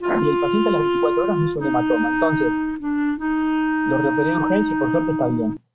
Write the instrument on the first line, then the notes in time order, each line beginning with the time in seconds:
clarinet
0.00 F4
1.57 D#4
2.79 D4
3.17 D#4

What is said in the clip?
y el paciente a las 24 horas me hizo un hematoma. Entonces, lo reoperé de urgencia y por suerte está bien.